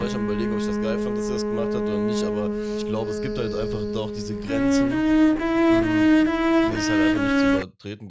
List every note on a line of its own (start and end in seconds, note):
0.00 4.47 G#3
4.48 4.91 C#4
4.91 5.35 D#4
5.39 5.82 E4
5.82 6.26 D#4
6.26 6.70 E4
6.75 7.16 D#4
7.16 7.60 C#4